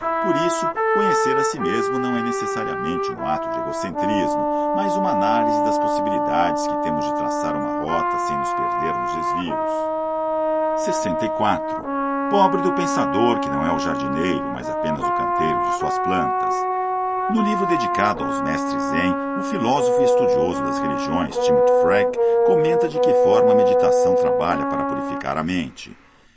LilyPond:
\new Staff \with { instrumentName = "trombone" } { \time 4/4 \tempo 4 = 76 e'4 a'4 g'2 | e'4 d'2.~ | d'2 f'2 | dis'2. cis'4~ |
cis'2~ cis'8 dis'8 f'4 | fis'2 f'4 cis'4~ | cis'4 b4 cis'4 b4 | ais4 b2 cis'4 | }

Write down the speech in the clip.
Por isso, conhecer a si mesmo não é necessariamente um ato de egocentrismo, mas uma análise das possibilidades que temos de traçar uma rota sem nos perder nos desvios. 64. Pobre do pensador que não é o jardineiro, mas apenas o canteiro de suas plantas. No livro dedicado aos mestres Zen, o filósofo e estudioso das religiões Timothy Freck comenta de que forma a meditação trabalha para purificar a mente.